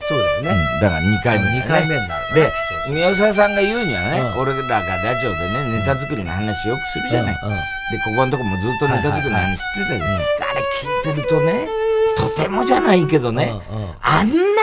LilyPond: \new Staff \with { instrumentName = "violin" } { \time 4/4 \tempo 4 = 144 d''4 e''4 fis''4 g''4 | fis''4 e''2 fis''4 | g''4 fis''4 e''2~ | e''2. fis''4~ |
fis''2 g''2 | a''2 g''4 fis''4 | e''8 d''8 cis''4 b'8 cis''16 d''16 b'4 | a'2 fis'2 | }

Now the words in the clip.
そうだよね。うん、だから2回目だよね。2回目になる、で、宮沢さんが言うにはね、俺らがラジオでね、ネタ作りの話よくするじゃない。で、ここのとこもずっとネタ作りの話してたじゃん。あれ聞いてるとね、とてもじゃないけどね、あんな